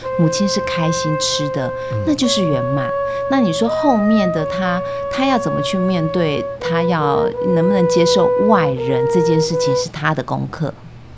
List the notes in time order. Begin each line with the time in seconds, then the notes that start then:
0.02 C5
2.21 C#5
3.66 D#5
4.38 C#5
6.61 B4
6.99 A#4
7.33 B4
8.76 A#4
9.49 B4